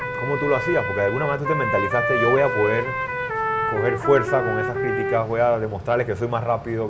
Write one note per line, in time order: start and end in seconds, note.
0.00 1.42 B4
1.44 1.90 C5
1.90 2.36 D5
2.36 2.84 B4
2.84 3.07 C5
3.07 3.29 B4
3.29 3.75 A4
3.75 3.99 G4
4.03 4.26 E4
4.26 4.73 F#4
4.74 5.22 G4